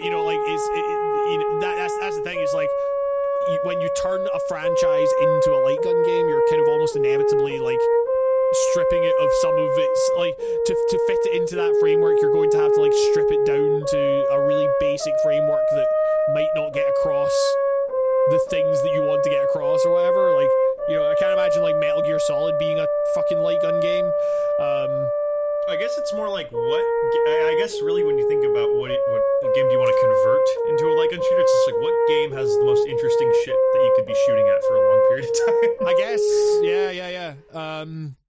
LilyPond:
\new Staff \with { instrumentName = "horn" } { \time 4/4 \tempo 4 = 52 gis'2 cis''2 | c''4 ais'4 gis'8 ais'8 c''4~ | c''4 ais'4 gis'2 | cis''4 dis''4. cis''4 c''8 |
cis''4 c''4 d''2~ | d''2. ais'4 | gis'4 cis''8 c''4 ais'8 c''8 ais'8 | gis'8 ais'8 c''8 cis''8 c''8 ais'8 c''16 gis'8. | }